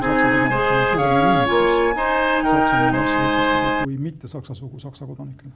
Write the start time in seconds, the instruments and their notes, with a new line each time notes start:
0.00 bassoon C4, clarinet D#4, oboe G#4, flute G#5
0.48 bassoon G#3, clarinet G#4, oboe C5
0.97 bassoon C#4, oboe C#5, flute F5
1.45 bassoon A#3, clarinet F4, flute G#5
1.94 clarinet D#4, bassoon D#4, oboe C5
2.42 bassoon D#3, oboe A#4, flute G5
2.90 bassoon G#3, oboe C5, flute G#5